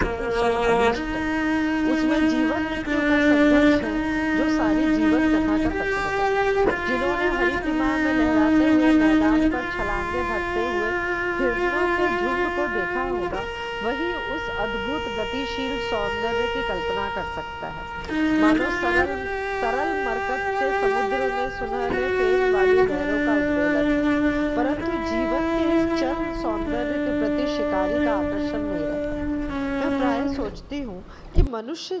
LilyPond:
\new Staff \with { instrumentName = "cello" } { \time 4/4 \tempo 4 = 63 ais4 dis'2 d'4 | dis'2 g'4 f'4 | dis'2 f'2~ | f'2 ais'2~ |
ais'2. dis'8 f'8 | g'2. fis'4 | d'2 e'2 | d'2. cis'4 | }